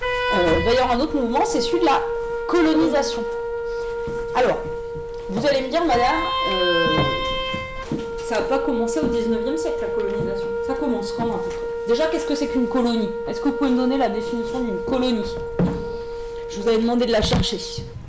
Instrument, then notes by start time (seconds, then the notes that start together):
oboe
0.00 B4
0.98 A#4
5.90 C5
7.86 A#4